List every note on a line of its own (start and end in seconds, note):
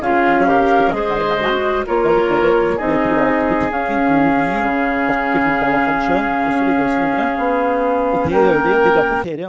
0.00 0.92 C#4
0.00 0.45 F4
0.00 0.46 G#4
0.00 0.91 F5
0.45 0.91 G4
0.45 0.95 A#4
0.91 1.85 G#3
0.91 1.37 G#4
0.91 1.86 C5
0.91 1.84 D#5
1.40 1.86 F#4
1.86 2.80 A#3
1.86 2.78 F4
1.86 2.76 A#4
1.86 2.78 C#5
2.76 3.70 C4
2.76 3.70 D#4
2.76 8.29 G#4
2.76 3.71 D#5
3.70 4.62 C#4
3.70 9.24 C#4
3.70 8.30 F5
4.62 6.47 C#3
6.48 7.38 C#4
7.38 8.30 B3
8.30 9.24 A#3
8.30 9.24 A#4
8.30 9.23 G5